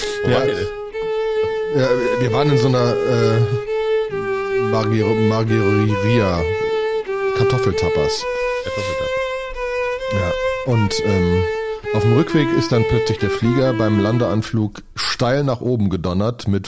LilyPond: \new Staff \with { instrumentName = "violin" } { \time 4/4 \tempo 4 = 132 gis'2 a'2 | b'4 a'4 gis'2 | a'4 g'2 a'4 | g'4 b'4 a'4. g'8~ |
g'4 a'4 b'4 c''4~ | c''4 b'4 c''4. ais'8 | a'2 gis'4 e'4 | a'4 g'8 f'8 e'2 | }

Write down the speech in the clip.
Wo ja. Ja, wir waren in so einer äh, Marger Margeria Kartoffeltapas. Kartoffeltapas. Ja. Und ähm, Auf dem Rückweg ist dann plötzlich der Flieger beim Landeanflug steil nach oben gedonnert mit